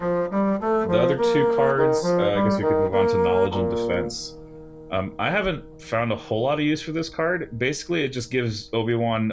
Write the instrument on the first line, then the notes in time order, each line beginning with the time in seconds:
bassoon
0.00 F3
0.30 G3
0.60 A3
0.87 F3
1.17 A#3
1.76 D#3
2.02 F3
2.34 G3
2.61 D#3
2.91 A#3
3.51 A#2
4.09 D#3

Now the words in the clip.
the other two cards, uh, I guess we could move on to knowledge and defense. Um, I haven't found a whole lot of use for this card. Basically, it just gives Obi Wan